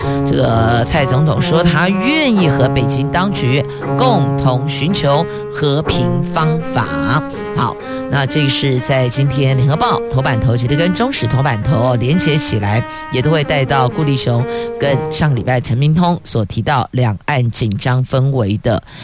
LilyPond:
\new Staff \with { instrumentName = "double bass" } { \time 4/4 \tempo 4 = 125 cis4 fis,4 fis4 f4 | fis4 cis2 gis4 | cis2~ cis16 gis4.~ gis16~ | gis16 f4 ais8 c'8 cis'4 gis8.~ |
gis16 c'4 d'4 dis'8. d'16 c'8 gis16~ | gis16 ais4 c'4 d'4 dis'8.~ | dis'16 c'4 d'4 dis'4~ dis'16 d'8 | c'8 ais8 gis4 ais4 dis4 | }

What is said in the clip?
这个蔡总统说，他愿意和北京当局共同寻求和平方法。好，那这是在今天《联合报》头版头，其实跟中时头版头连接起来，也都会带到顾立雄跟上个礼拜陈明通所提到两岸紧张氛围的